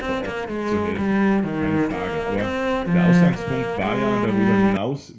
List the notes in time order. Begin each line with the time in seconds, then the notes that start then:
0.00 C4
0.25 A#3
0.48 G#3
0.97 G3
1.44 D#3
1.91 A#3
2.40 C4
2.86 F3
3.34 A#3
3.82 G#3
4.28 G3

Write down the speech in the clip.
vor Ort zu helfen keine Frage. Aber der Ausgangspunkt war ja darüber hinaus,